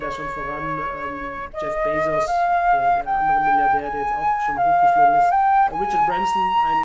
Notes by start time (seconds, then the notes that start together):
0.00 C#5
1.53 D#5
2.26 F5
3.05 G5
3.81 G#5
4.57 F5
5.30 G5
5.72 G#5
6.10 A#5